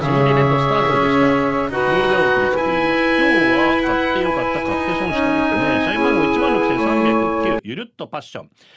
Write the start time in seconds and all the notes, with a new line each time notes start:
0.00 C#3 G#4 C#5 E5
0.87 C#4
1.68 D#4 F#4 B4 F#5
2.55 E4 G#5
3.82 F#5
4.24 G#5
4.67 D#4
5.08 C#4 D#4 D#5
5.53 C4
5.91 C#4 E4 G#4
6.36 B3
6.76 A3 C#5